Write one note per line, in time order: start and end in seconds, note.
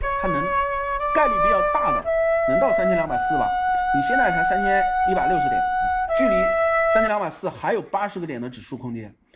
0.01 0.99 C#5
0.99 2.01 D5
2.04 3.06 E5
3.06 6.08 F#5
6.08 7.08 E5